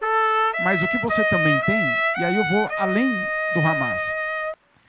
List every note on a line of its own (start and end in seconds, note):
0.01 0.53 A4
0.53 1.06 E5
1.08 1.62 D#5
1.62 2.14 E5
2.14 2.68 F#5
2.69 4.54 D#5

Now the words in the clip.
mas o que você também tem, e aí eu vou além do Hamas.